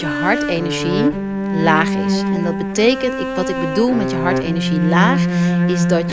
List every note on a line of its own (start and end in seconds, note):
0.00 0.56 D4
0.57 1.11 D3
1.11 2.76 G3
2.76 3.87 C4
3.90 4.43 C3
4.43 6.10 F3